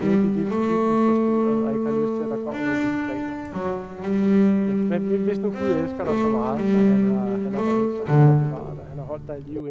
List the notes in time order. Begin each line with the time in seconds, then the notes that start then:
0.00 G3
0.50 A3
2.52 D4
3.52 F#3
4.02 G3
5.54 C4
6.07 A3
6.57 G3
7.57 A3
8.07 D3